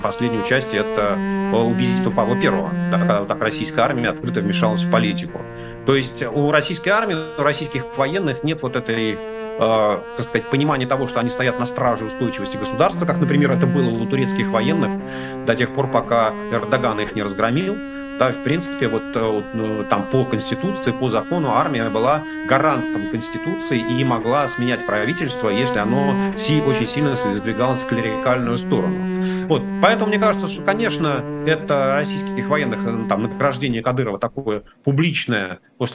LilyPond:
\new Staff \with { instrumentName = "cello" } { \time 4/4 \tempo 4 = 57 ais8 a8 g8 fis8 g8 f8 dis4 | f4 ais,4 ais2~ | ais16 a4 ais4 b4 c'8.~ | c'16 f4 g4 c4 gis8.~ |
gis16 cis'2 c'4.~ c'16 | cis'4 dis'4 e'4 f'4 | b8 g8 a8 b8 c'4 fis4 | g4 d4 g2 | }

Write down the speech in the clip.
последнее участие, это убийство Павла Первого, да, когда вот так российская армия открыто вмешалась в политику. То есть у российской армии, у российских военных нет вот этой так сказать, понимание того, что они стоят на страже устойчивости государства, как, например, это было у турецких военных до тех пор, пока Эрдоган их не разгромил, да, в принципе, вот э, ну, там по Конституции, по закону армия была гарантом Конституции и могла сменять правительство, если оно си, очень сильно сдвигалось в клерикальную сторону. Вот. Поэтому мне кажется, что, конечно, это российских военных э, там, награждение Кадырова такое публичное, после